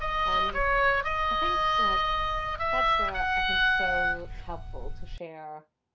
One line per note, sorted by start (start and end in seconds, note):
0.00 0.52 D#5
0.53 1.04 C#5
1.04 2.58 D#5
2.58 3.11 E5
3.14 4.18 F#5